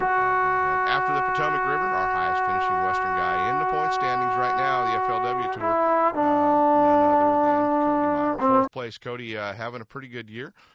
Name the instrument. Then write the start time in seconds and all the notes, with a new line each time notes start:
trombone
0.00 F#4
5.59 E4
6.14 D4
8.40 C4